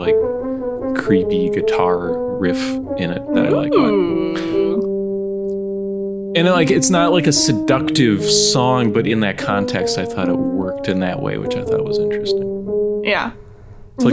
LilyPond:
\new Staff \with { instrumentName = "tuba" } { \time 4/4 \tempo 4 = 147 a8 b8 c'8 b8 c'8 a8 gis4 | a4 b4 c'4 cis'4 | d'2 fis4 g4~ | g1 |
c'4 d'4 dis'4 dis4 | gis2 cis4 cis'16 b8. | ais4 c'4 cis'2 | b8 a8 gis4 g4 gis4 | }